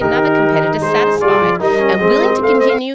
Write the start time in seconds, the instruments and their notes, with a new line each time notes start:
0.00 tuba D#3, trombone D#4, horn G4, trumpet A#4
0.80 tuba G#3, horn G#4, trumpet C5
1.20 tuba G3, trombone F4, trumpet D5
1.40 tuba F3
1.59 tuba G3, trombone D#4, horn A#4, trumpet D#5
1.78 trombone C#4
1.98 tuba G#3, trombone C4, horn G#4
2.18 horn A#4
2.40 tuba A3, horn C5, trumpet F5
2.60 trumpet D#5
2.68 trumpet F5